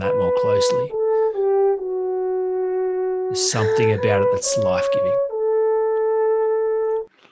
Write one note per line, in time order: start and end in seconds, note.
0.00 0.88 B4
0.89 1.34 A4
1.34 1.77 G4
1.77 3.54 F#4
3.55 3.97 A4
3.97 4.41 B4
4.43 5.29 C#5
5.29 7.06 A4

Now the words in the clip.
that more closely. There's something about it that's life